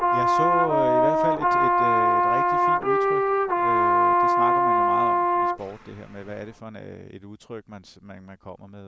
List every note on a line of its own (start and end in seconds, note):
0.00 0.68 F4
0.68 1.38 D#4
1.41 2.81 F4
2.81 3.49 G4
3.49 5.58 F4